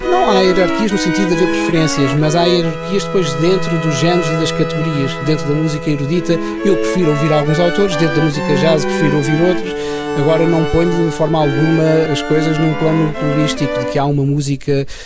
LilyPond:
<<
  \new Staff \with { instrumentName = "violin" } { \time 4/4 \tempo 4 = 137 dis''4 e''4 fis''4 gis''4 | fis''8 e''8 dis''4 e''2~ | e''1~ | e''2. cis''4 |
e''4 fis''4 g''4 a''4 | g''2 fis''2~ | fis''2 g''4 f''4~ | f''2 e''4 d''4 | }
  \new Staff \with { instrumentName = "violin" } { \time 4/4 b'4. ais'8 b'2 | cis''4 b'2.~ | b'1~ | b'2. a'4 |
cis''4 d''2 c''4 | b'4 a'2.~ | a'1~ | a'4 b'4 c''4 b'4 | }
  \new Staff \with { instrumentName = "viola" } { \time 4/4 fis'4 e'4 dis'4 e'4 | cis'4 fis'4 gis'2~ | gis'1~ | gis'2 e'2 |
a'2 d'8 e'8 fis'4~ | fis'4 e'4 d'2~ | d'2 e'4 d'4~ | d'2 c'4 d'4 | }
  \new Staff \with { instrumentName = "cello" } { \time 4/4 b4 cis'4 dis'4 gis4 | ais4 b4 e2~ | e1~ | e2 gis4 a4~ |
a4 d'4 b4 fis4 | g4 a4 d2~ | d2 cis'4 d'4~ | d'4 gis4 a4 b4 | }
>>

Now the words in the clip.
Não há hierarquias no sentido de haver preferências, mas há hierarquias depois dentro dos géneros e das categorias, dentro da música música erudita, eu prefiro ouvir alguns autores, dentro da música jazz prefiro ouvir outros. Agora não ponho de forma alguma as coisas num plano clubístico de que há uma música,